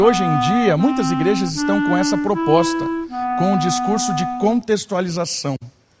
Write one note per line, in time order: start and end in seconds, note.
0.00 0.76 B3
0.76 1.52 C4
1.54 2.31 D4
2.31 3.08 E4
3.08 4.62 B3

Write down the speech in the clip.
hoje em dia muitas igrejas estão com essa proposta, com o discurso de contextualização.